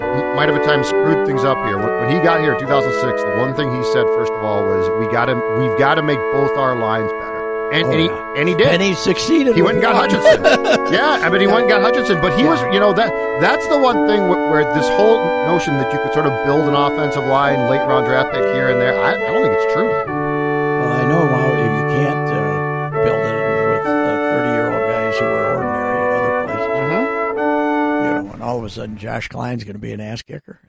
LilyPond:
<<
  \new Staff \with { instrumentName = "trumpet" } { \time 4/4 \tempo 4 = 68 b'4. cis''8 dis''4 e''8 dis''8 | cis''1~ | cis''2~ cis''8. b'4 cis''16~ | cis''8. d''2 e''4 fis''16~ |
fis''8. g''2 fis''4 g''16~ | g''16 fis''8 e''2 d''4~ d''16~ | d''2 e''4 fis''4 | e''4 d''4 e''4 fis''4 | }
  \new Staff \with { instrumentName = "horn" } { \time 4/4 fis'4 g'4 a'4 b'4 | a'1~ | a'2~ a'8. b'4 fis'16~ | fis'4.~ fis'16 b'4 a'4~ a'16~ |
a'8. b'4 a'2 d''16~ | d''4.~ d''16 cis''4 a'4~ a'16~ | a'2 cis''4 d''4 | cis''4 b'4 a'2 | }
  \new Staff \with { instrumentName = "trombone" } { \time 4/4 d'4. e'8 fis'4 e'4~ | e'1~ | e'2.~ e'16 d'8 cis'16~ | cis'8. b4 fis'4 e'4 d'16~ |
d'4.~ d'16 e'2 d'16~ | d'8. b'4 a'4 fis'4~ fis'16~ | fis'2 a'2~ | a'8 g'8 fis'4 e'4 d'4 | }
  \new Staff \with { instrumentName = "tuba" } { \time 4/4 b8 a8 g4 fis4 gis4 | a1~ | a2~ a8. gis4 ais16~ | ais8. b2 cis'4 d'16~ |
d'8. b4 cis'4 d'8 cis'8 b16~ | b16 a8 g4 a4 d4~ d16~ | d2 a4 d'4 | a4 b4 cis'4 d'4 | }
>>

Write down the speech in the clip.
might have at times screwed things up here, when he got here in 2006, the one thing he said first of all was, "We got to, we've got to make both our lines better." And, oh, and, he, yeah. and he did. And he succeeded. He went and got one. Hutchinson. yeah, I mean, he yeah. went and got Hutchinson. But he yeah. was, you know, that that's the one thing where, where, this whole notion that you could sort of build an offensive line, late round draft pick here and there, I, I don't think it's true. Well, I know how you can't uh, build it with thirty uh, year old guys who were ordinary at other places. Mm-hmm. You know, and all of a sudden Josh Kline's going to be an ass kicker.